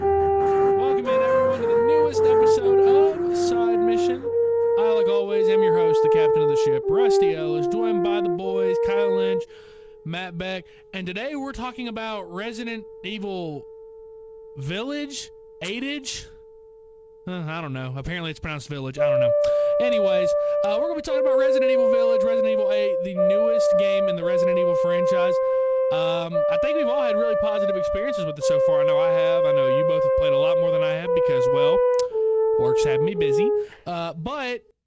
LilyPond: \new Staff \with { instrumentName = "horn" } { \time 4/4 \tempo 4 = 57 g'4 c''8 ais'8 a'8 g'8 f'4 | ais'4 a'4. g'8 f'4 | ais'4 a'2.~ | a'1~ |
a'2 d''2 | c''2 d''4 c''4~ | c''4 d''2 c''4~ | c''4. b'4 a'4 gis'8 | }